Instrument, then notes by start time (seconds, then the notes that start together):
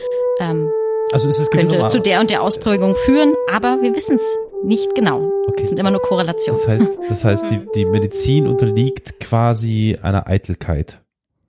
horn
0.00 B4
0.45 A4
2.69 B4
3.59 G4
4.03 A4
4.52 G4
5.83 B4
6.30 A4
6.73 G4
6.97 F4
7.18 E4
7.66 A4
8.10 G4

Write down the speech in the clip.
ähm, Also es ist könnte zu der und der Ausprägung führen, aber wir wissen es nicht genau. Okay. Es sind immer nur Korrelationen. Das heißt, das heißt, die, die Medizin unterliegt quasi einer Eitelkeit.